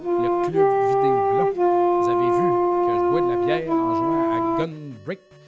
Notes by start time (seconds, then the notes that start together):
0.00 F4
0.50 G4
1.52 F4
3.62 E4